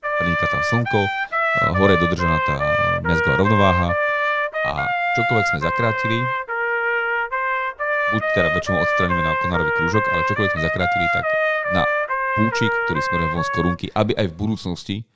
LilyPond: \new Staff \with { instrumentName = "trumpet" } { \time 4/4 \tempo 4 = 139 d''2 g''4 e''4 | d''4 c''4 d''4 ais'4 | c''4 d''4. dis''8 f''4~ | f''4 c''2 ais'4~ |
ais'4 c''4 d''4 dis''4 | d''4 c''4 ais'4 c''4 | d''8 dis''8 f''4 dis''4 d''4 | c''4 ais'4 c''4 cis''4 | }